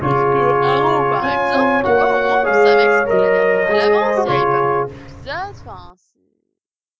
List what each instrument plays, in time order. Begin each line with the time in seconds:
0.00 tuba C#3, trombone F4, horn G#4, trumpet C#5
1.22 tuba C#4, horn C#5, trumpet G#5
1.53 tuba C4
1.83 tuba A#3, trombone F#4, trumpet F#5
2.43 tuba G#3, trombone G#4, trumpet F5
3.05 tuba F#3, trombone A#4, trumpet D#5
3.67 tuba G#3, trombone G#4
3.99 horn C5
4.16 trombone F#4
4.26 tuba C#3, trombone F4, horn G#4, trumpet C#5